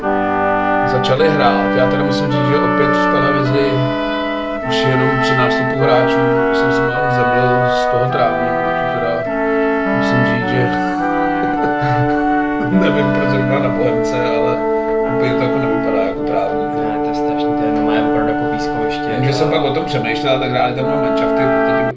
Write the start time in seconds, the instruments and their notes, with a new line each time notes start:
0.00 bassoon G2, clarinet B3, oboe D4, flute G4
1.17 bassoon G3, clarinet D4, oboe G4, flute B4
2.29 bassoon F#3, oboe A4, flute D5
3.44 bassoon G#3, oboe B4, flute E5
4.61 bassoon A3, clarinet C4, oboe A4
5.77 bassoon A#3, clarinet C#4, oboe G4
6.35 oboe F#4
6.90 clarinet B3, bassoon B3, flute D#5
8.07 bassoon E3, oboe G4, flute E5
9.25 bassoon A3, clarinet C#4, oboe A4
9.83 bassoon G3
10.39 bassoon F#3, clarinet D4, flute F#5
10.96 bassoon E3, oboe G4
11.55 bassoon D3, oboe A4
12.13 oboe F#4
12.70 bassoon G3, oboe B4, flute E5
13.86 bassoon A3, oboe A4
15.00 clarinet C#4
16.12 bassoon D3, clarinet D4, flute F#5
20.77 bassoon A3, clarinet C#4, flute E5
21.34 oboe G4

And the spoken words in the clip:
začali hrát. Já teda musím říct, že opět v televizi už jenom při nástupu hráčů jsem se mám zeblil z toho trávníku. To teda musím říct, že nevím proč zrovna na Bohemce, ale úplně to jako nevypadá jako trávník. Ne, to je strašný, to je normálně opravdu jako pískoviště. Vím, že jsem pak o tom přemýšlel, tak hráli tam dva manšafty, v podstatě od